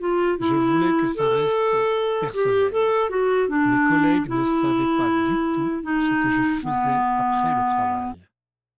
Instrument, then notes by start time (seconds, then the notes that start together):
clarinet
0.00 F4
0.38 E4
1.14 A4
2.33 G4
2.71 A4
3.09 F#4
3.48 D4
4.27 E4
5.83 D#4
6.61 B3